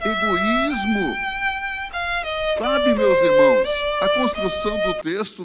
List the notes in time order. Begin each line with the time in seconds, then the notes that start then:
0.00 E5
0.69 G5
1.92 F5
2.24 D#5
2.63 D5
2.97 C5
3.64 D5
4.34 D#5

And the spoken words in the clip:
egoísmo. Sabe, meus irmãos, a construção do texto